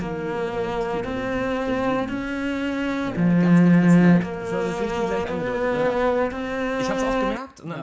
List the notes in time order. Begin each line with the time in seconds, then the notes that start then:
0.00 A#3
1.04 C4
2.08 C#4
3.16 F3
4.22 A#3
5.27 B3
6.31 C4